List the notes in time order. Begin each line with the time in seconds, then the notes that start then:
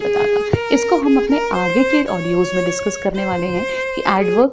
0.00 G#4
0.51 A#4
1.03 G#4
1.29 A#4
1.53 C5
2.06 C#5
3.14 C5
4.18 G#4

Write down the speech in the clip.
बताता। इसको हम अपने आगे के ऑडियोज़ में डिस्कस करने वाले हैं कि एडवर्ब